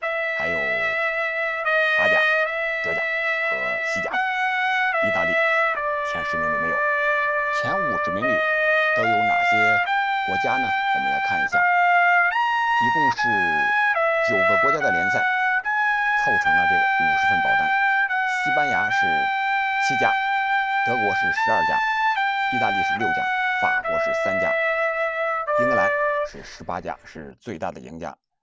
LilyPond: \new Staff \with { instrumentName = "trumpet" } { \time 4/4 \tempo 4 = 73 e''2 dis''4 e''4~ | e''4 fis''4 e''4 d''4~ | d''2 dis''4 f''4 | g''2 f''4 ais''4 |
gis''4 e''4 fis''4 gis''4 | g''2 fis''4 g''4~ | g''2 a''4 g''4 | fis''4 e''2 d''4 | }